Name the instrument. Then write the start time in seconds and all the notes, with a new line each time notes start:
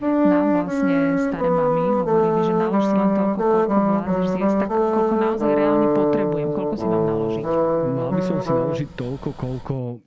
bassoon
0.00 D4
0.65 C#4
1.37 B3
2.04 A3
2.70 G3
3.37 A3
3.67 G3
4.05 F#3
4.39 G3
4.68 A3
5.38 D3
6.77 A2
7.42 E3
8.09 F#3
8.44 E3